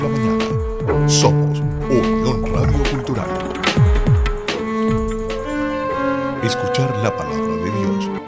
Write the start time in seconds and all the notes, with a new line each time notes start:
0.00 A3
0.91 D3
1.82 A3
2.71 G#3
3.18 F#3
3.62 G#3
4.57 A3
5.44 D4
5.92 C#4
6.38 B3
7.27 A3
7.70 G3